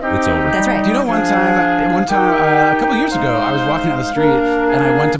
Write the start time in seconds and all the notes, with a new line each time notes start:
0.00 C4 D#4 G4 D#5
0.54 G3
1.06 F3 D4 G#4 F5
2.06 D#3 D#4 G4 G5
3.10 G#3 C5 F5
4.14 A#3 D4 A#4
4.67 G#4